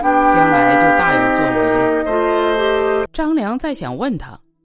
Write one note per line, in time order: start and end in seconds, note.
0.00 1.03 B3
0.00 1.02 D4
0.00 2.05 G4
0.00 0.50 G5
0.50 1.01 F5
1.04 1.52 C4
1.04 2.08 D#4
1.04 3.06 D#5
1.52 2.03 A#3
2.05 3.06 A3
2.05 2.56 F4
2.05 3.06 C5
2.56 3.06 G4